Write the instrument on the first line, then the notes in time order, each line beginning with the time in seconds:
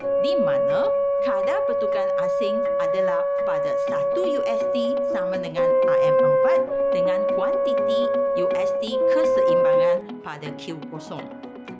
horn
0.00 C#5
5.55 C5
6.67 C#5
8.89 C5